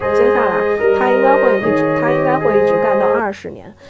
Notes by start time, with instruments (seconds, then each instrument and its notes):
0.00 tuba G#3, trombone G#4, horn C5, trumpet D#5
0.79 tuba G3, trombone A#4, horn A#4
1.20 horn C5
1.60 tuba D#3, trombone G#4, horn C#5
2.02 trombone G4
2.40 tuba G#3, trombone G#4, horn C5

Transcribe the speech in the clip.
接下来他应该会一直，他应该会一直干到二十年，